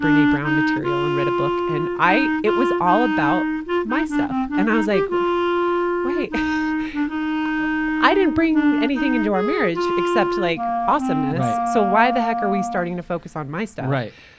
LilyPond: \new Staff \with { instrumentName = "clarinet" } { \time 4/4 \tempo 4 = 148 d'4 dis'4 f'2~ | f'4 dis'4 f'4 dis'4~ | dis'4 f'8 dis'8 d'8 c'8 d'8 dis'8 | g'8 f'2. dis'8~ |
dis'4 d'8 dis'2~ dis'8~ | dis'4 d'4 dis'4 gis'4 | f'2 ais4 c'4 | ais1 | }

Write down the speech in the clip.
Brene Brown material and read a book. And I, it was all about my stuff. And I was like, wait, I didn't bring anything into our marriage except like awesomeness. Right. So why the heck are we starting to focus on my stuff? Right.